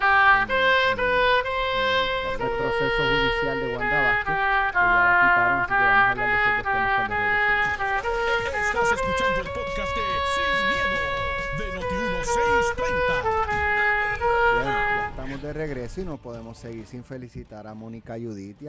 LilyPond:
\new Staff \with { instrumentName = "oboe" } { \time 4/4 \tempo 4 = 127 g'4 c''4 b'4 c''4~ | c''4 ais'2. | gis'4 g'4 f'2 | g'4 gis'4 g'4 gis'4~ |
gis'8 g'8 ais'4 gis'8 ais'8 c''4 | cis''1~ | cis''4 b'4 ais'4 b'4 | a'8 gis'4. ais'4 gis'4 | }